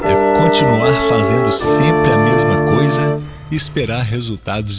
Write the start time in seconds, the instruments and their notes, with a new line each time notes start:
0.00 tuba G3, trombone D4, horn A#4, trumpet E5
0.79 tuba A3, trombone C#4, horn A4
1.18 horn G4
1.58 tuba D3, trombone A3, horn F4, trumpet D5